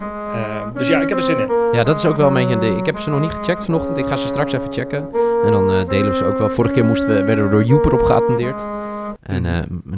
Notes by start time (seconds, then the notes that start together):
0.00 G#3
0.74 C#4
1.11 C4
1.47 A#3
1.82 G#3
2.18 F#3
2.92 G#3
3.69 C#3
5.12 A#3
5.86 C4
6.58 C#4
7.68 A#3
8.40 G#3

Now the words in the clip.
Uh, dus ja, ik heb er zin in. Ja, dat is ook wel een beetje een Ik heb ze nog niet gecheckt vanochtend. Ik ga ze straks even checken. En dan delen we ze ook wel. Vorige keer moesten we, werden we door Joep erop geattendeerd. En mm -hmm.